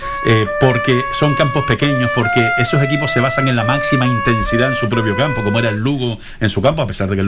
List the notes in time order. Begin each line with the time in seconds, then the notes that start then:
0.00 C#5
0.45 D5
0.89 C#5
1.80 D5
2.22 F5
2.66 E5
3.58 D5
4.03 C#5
4.45 D5
4.92 B4